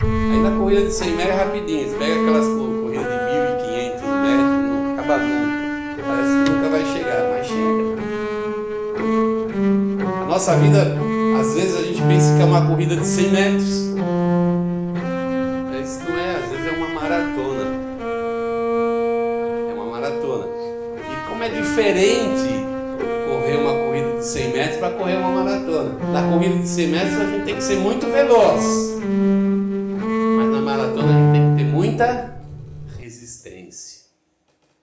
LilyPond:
\new Staff \with { instrumentName = "double bass" } { \time 4/4 \tempo 4 = 60 a4 gis4 a4 b4 | cis'4 d'4 cis'4 b8 a8 | gis4 a8 g8 fis8 d8 a4 | d4 g4 f4 c'4 |
f'8 e'8 d'8 c'8 ais2~ | ais4 dis'8 d'8 c'4 ais4~ | ais4 c'4 f4 d'8 c'8 | ais8 a8 g4 a4 d4 | }